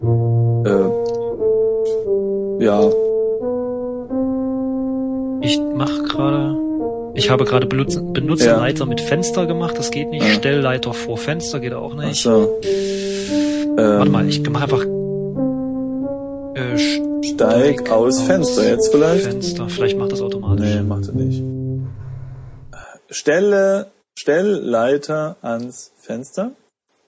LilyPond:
\new Staff \with { instrumentName = "tuba" } { \time 4/4 \tempo 4 = 88 ais,4 ais4 a4 g4 | a4 b4 c'2 | d'4 dis'4 ais8 gis8 g8 f8 | dis4 ais2.~ |
ais2 a8 g4 d'8~ | d'8 d4 g4 c'4 cis'8~ | cis'8 d'4 b4 c'8 b8 a8 | g8 f8 g4 g,4 c4 | }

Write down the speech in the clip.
äh, ja. Ich mache gerade. Ich habe gerade Benutzer, Benutzerleiter ja. mit Fenster gemacht, das geht nicht. Ja. Stellleiter vor Fenster geht auch nicht. Ach so. Warte ähm, mal, ich mache einfach äh, Steig, Steig aus, aus Fenster jetzt vielleicht. Fenster, vielleicht macht das automatisch. Nee, macht er nicht. Stelle Stellleiter ans Fenster.